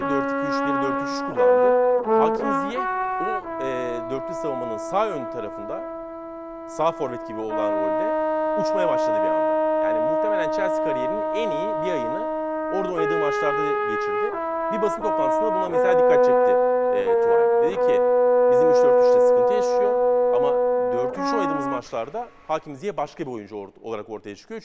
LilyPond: \new Staff \with { instrumentName = "trombone" } { \time 4/4 \tempo 4 = 88 cis'2 b4 a8 cis'8 | fis'4 e'2.~ | e'2. dis'4~ | dis'1~ |
dis'2. gis'4~ | gis'4 e'4 dis'4 b4~ | b4 ais4 b2~ | b2. cis'4 | }